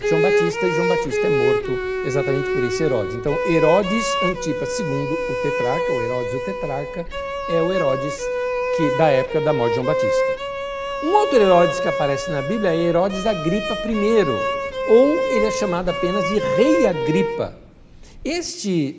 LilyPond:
\new Staff \with { instrumentName = "violin" } { \time 4/4 \tempo 4 = 110 gis'4 ais'4 gis'4 fis'4~ | fis'2 b'4 cis''4 | b'1~ | b'4 cis''2 b'4~ |
b'4 ais'4 c''4 cis''4~ | cis''1 | dis''4. cis''4. c''4~ | c''4 cis''4 c''4 ais'4 | }